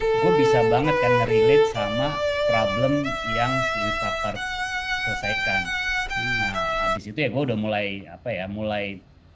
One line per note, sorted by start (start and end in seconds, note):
0.00 0.83 A4
0.83 1.26 B4
1.28 1.71 A4
1.74 3.03 D5
3.03 4.34 E5
4.35 5.22 F#5
5.22 5.64 G5
5.64 6.08 F#5
6.09 6.53 G5
6.54 6.97 E5